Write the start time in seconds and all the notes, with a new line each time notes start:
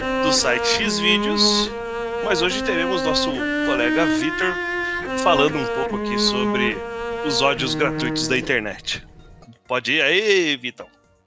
0.00 C4
0.38 A#3
0.82 G#3
1.66 A#3
2.49 C4
3.37 D4
3.79 D#4
4.20 F4
5.06 C4
5.49 A#3
5.89 G#3
6.71 A#3
7.57 D#3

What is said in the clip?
do site Xvideos, mas hoje teremos nosso colega Vitor falando um pouco aqui sobre os ódios gratuitos da internet. Pode ir aí, Vitão.